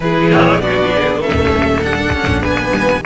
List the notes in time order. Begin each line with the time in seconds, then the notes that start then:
0.00 E3 E4 G#4 B4
0.30 C#5
0.59 B3 D4 F#4 D5
0.94 G#4
1.20 A3 C#4 A4 E5
1.81 D4 F#5
2.13 C#4
2.42 B3 B4 G#5